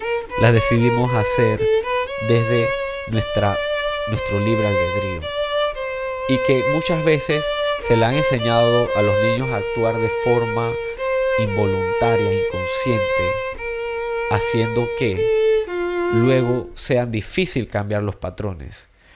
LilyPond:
\new Staff \with { instrumentName = "violin" } { \time 4/4 \tempo 4 = 115 ais'8 b'8 cis''8 ais'8 b'4 a'8 b'8 | cis''2 d''2 | c''2 d''4 c''4~ | c''2 d''4 ais'8 c''8 |
d''4 c''4 ais'2~ | ais'4 c''4 ais'2 | c''2 ais'2~ | ais'4 a'4 f'2 | }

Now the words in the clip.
Las decidimos hacer desde nuestra, nuestro libre albedrío y que muchas veces se le han enseñado a los niños a actuar de forma involuntaria, inconsciente, haciendo que luego sea difícil cambiar los patrones,